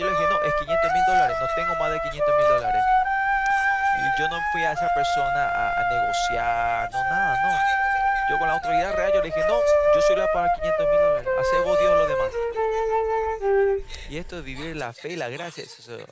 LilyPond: \new Staff \with { instrumentName = "flute" } { \time 4/4 \tempo 4 = 139 d''4. e''8 fis''4 e''4~ | e''4 d''4 fis''4 g''4~ | g''2 gis''4 f''4~ | f''1 |
g''1 | f''8 dis''8 d''8 dis''8 d''4. dis''8 | f''8 dis''8 d''4 c''4 d''4 | c''8 ais'8 a'2 g'4 | }